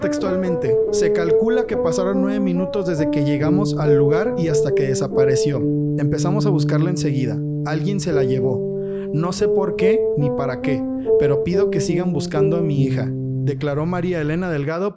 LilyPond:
\new Staff \with { instrumentName = "tuba" } { \time 4/4 \tempo 4 = 141 d'8 cis'8 b8 a8 gis4 a4 | b4 c'4 cis'4 d'4 | d4 a4 b8 a8 g4 | a4 d2.~ |
d2. g4~ | g2 gis4 a4 | b4 c'4 a4 g4 | f4 g4 c2 | }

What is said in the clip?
textualmente, se calcula que pasaron nueve minutos desde que llegamos al lugar y hasta que desapareció. Empezamos a buscarla enseguida. Alguien se la llevó. No sé por qué ni para qué, pero pido que sigan buscando a mi hija, declaró María Elena Delgado